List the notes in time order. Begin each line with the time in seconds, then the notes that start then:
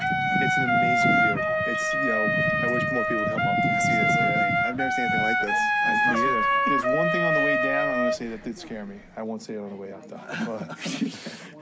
0.00 F#5
0.67 F5
1.36 D#5
3.37 F5
4.78 F#5
5.46 G#5
6.13 C#5
6.83 D#5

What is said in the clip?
it's an amazing view. It's you know I wish more people come up to see this. Yeah. I've never seen anything like this. I, me either. There's one thing on the way down. I'm going to say that did scare me. I won't say it on the way up though.